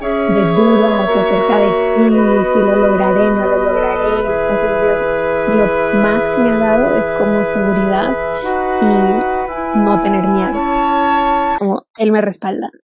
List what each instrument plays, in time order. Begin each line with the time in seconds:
0.00 bassoon C#4, clarinet G#4, oboe C#5, flute E5
0.54 bassoon B3
1.05 bassoon A#3, clarinet F#4
2.09 bassoon B3, oboe B4, flute D#5
3.16 bassoon B2
3.70 clarinet A4
4.22 bassoon E3, clarinet G#4, flute E5
8.41 bassoon D#4, clarinet F#4, flute F#5
9.46 bassoon E4, clarinet E4, flute G#5
10.50 bassoon C#4, oboe C#5, flute A5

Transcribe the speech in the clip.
de dudas acerca de ti, si lo lograré, no lo lograré. Entonces Dios lo más que me ha dado es como seguridad y no tener miedo. Como Él me respalda.